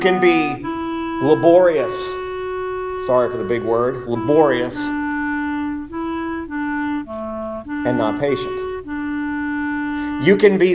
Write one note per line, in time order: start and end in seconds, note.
0.00 0.57 B3
0.61 1.74 E4
1.74 4.09 F#4
4.11 4.70 E4
4.71 5.88 D4
5.88 6.47 E4
6.47 7.04 D4
7.04 7.63 A3
7.64 8.23 D4
8.24 8.83 F#4
8.84 10.60 D4